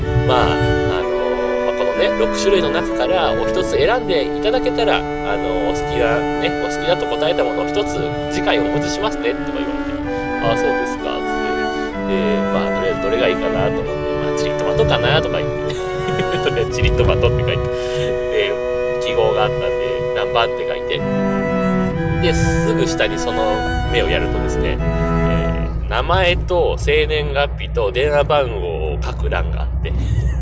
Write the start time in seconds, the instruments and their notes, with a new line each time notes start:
0.00 cello D4, viola F#4, violin A4 F#5
0.97 cello B3, violin B4 D5
1.93 cello G#3, viola E4
2.87 cello A3, violin A4 C#5
3.81 cello D3, viola D4, violin F#5
8.13 cello D4
9.08 cello C#4
10.03 cello B3, violin B4 G5
10.97 cello A3, violin F#4 F#5
11.90 cello G3, violin B4 E5
12.87 cello A3, viola C#4, violin A4
13.82 cello D3, viola F#4, violin D5
15.74 cello A#3, violin C#5 F#5
16.69 cello B3, violin B4 D#5
20.97 cello G3, viola B3, violin E5
21.43 cello F#3
21.93 cello E3, viola E4, violin G5
22.87 cello B3, violin F#5
23.83 cello B2, viola D#4
24.33 violin A4
24.78 cello E3, viola B3, violin G#4 E5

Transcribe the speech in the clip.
まあ、あの、まあ、このね、6種類の中からお一つ選んでいただけたら、あの、お好きな、ね、お好きだと答えたものを一つ次回お持ちしますね、とか言われて、ああ、そうですか、つって。で、まあ、とりあえずどれがいいかなと思って、まあ、チリトマトかなとか言ってね。とりあえずチリトマトって書いて。で、記号があったんで、何番って書いて。で、すぐ下にその目をやるとですね、えー、名前と生年月日と電話番号を書く欄があって